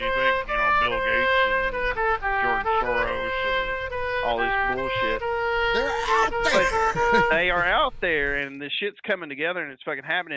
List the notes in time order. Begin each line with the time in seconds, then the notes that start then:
0.00 C5
0.47 D5
0.90 C5
1.72 B4
1.95 A4
2.21 G4
2.64 A4
2.84 B4
3.05 C5
3.90 B4
4.37 G4
4.76 C5
5.20 A#4
6.07 A4
6.31 A#4
6.50 C5
6.71 A4
6.95 A#4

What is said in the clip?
you think, you know, Bill Gates and George Soros and all this bullshit. They're out there. But they are out there and the shit's coming together and it's fucking happening.